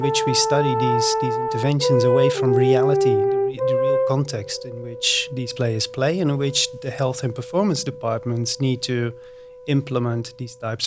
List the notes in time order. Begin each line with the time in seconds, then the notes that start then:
0.00 A4
1.79 B4
2.34 G4
3.57 C5
4.14 B4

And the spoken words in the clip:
which we study these these interventions away from reality, the, re- the real context in which these players play, and in which the health and performance departments need to implement these types